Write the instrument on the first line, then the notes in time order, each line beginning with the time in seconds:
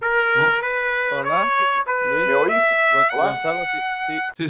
trumpet
0.01 A#4
0.62 B4
1.23 C#5
1.86 B4
2.48 E5
3.09 F#5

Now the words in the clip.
¿No? Hola, Luis. ¿Me oís? Hola. Gonzalo, sí, sí. Sí,